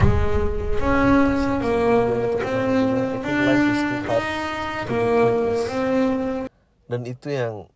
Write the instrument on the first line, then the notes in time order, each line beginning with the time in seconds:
double bass
0.00 G#3
0.79 C#4
1.60 A#3
2.43 C4
3.23 D4
4.06 D#4
4.88 A#3
5.67 C4